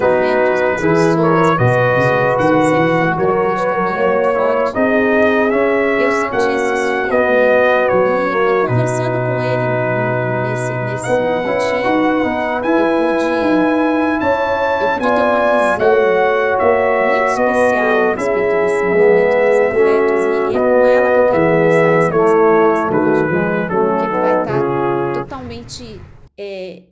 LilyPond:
<<
  \new Staff \with { instrumentName = "trumpet" } { \time 4/4 \tempo 4 = 76 b'4. cis''8 dis''4 fis''4 | cis''2 dis''4 e''4 | fis''4 dis''4 cis''4 b'4~ | b'2 fis''2 |
gis''2 a''4 gis''4 | fis''4 e''4 dis''4 e''4~ | e''2 dis''4 e''4 | cis''4 b'4 a'4 gis'4 | }
  \new Staff \with { instrumentName = "horn" } { \time 4/4 fis'4 gis'8 ais'8 b'2 | ais'8 b'16 ais'16 cis''4 gis'2 | fis'1~ | fis'2 b'2~ |
b'2 cis''4 d''4 | cis''2 b'8 a'8 gis'4~ | gis'4 fis'2 gis'4 | e'4 fis'8 gis'8 cis'8 dis'8 f'4 | }
  \new Staff \with { instrumentName = "trombone" } { \time 4/4 dis'4 e'4 fis'2~ | fis'4. e'8 dis'4 cis'4~ | cis'4 b4. ais8 dis'4~ | dis'2~ dis'8 e'8 fis'8 dis'8 |
e'2. f'4 | fis'2. e'4 | b4 cis'4 b2 | a4. gis8 a8 b8 cis'4 | }
  \new Staff \with { instrumentName = "tuba" } { \time 4/4 b4 e4 b,8 cis8 dis8 e8 | fis4 ais4 c'4 cis'4 | ais4 b4 fis4 b,4~ | b,2 b8 cis'8 dis'8 b8 |
e'4 dis'4 cis'4 b4 | a4 ais4 b4 cis'4 | gis4 a4 b4 e4 | a4 dis8 f8 fis4 cis4 | }
>>